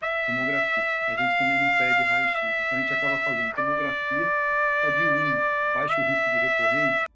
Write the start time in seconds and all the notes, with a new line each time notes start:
0.02 E5
1.17 F5
2.35 E5
3.56 D5
5.88 E5